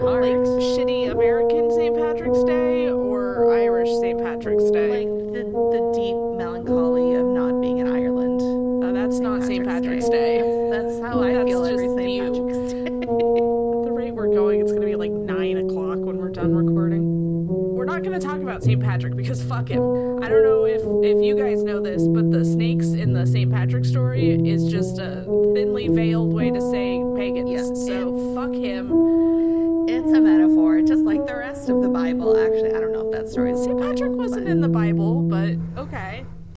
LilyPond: \new Staff \with { instrumentName = "tuba" } { \time 4/4 \tempo 4 = 54 b4 ais4 b4 ais4 | gis4 ais4 b2~ | b4 ais4 b4.~ b16 ais16~ | ais8. gis4 fis4 e4 fis16~ |
fis8. b,4 b8 a8 gis4 e16~ | e8. b,4 e8 fis8 gis8 e8 b16~ | b2 e'4 dis'4 | cis'8 b8 a4 b4 e4 | }